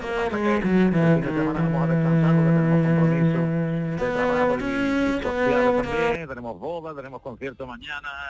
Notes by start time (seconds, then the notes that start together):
0.00 A#3
0.30 G#3
0.63 F#3
0.92 E3
1.24 D#3
1.58 E3
3.98 B3
4.60 C#4
5.22 B3
5.84 A#3